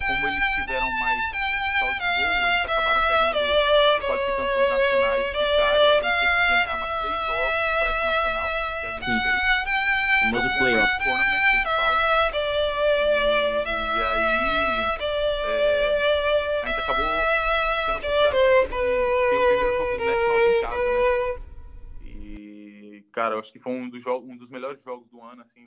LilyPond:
\new Staff \with { instrumentName = "violin" } { \time 4/4 \tempo 4 = 90 g''4 a''4 g''4 f''4 | e''4 d''4 cis''2 | d''4 f''4 e''2~ | e''4. fis''4 g''4 fis''8~ |
fis''8 g''4 e''4 d''4.~ | d''8 e''2 d''4.~ | d''4 e''2 d''8 c''8 | b'2 ais'4 b'4 | }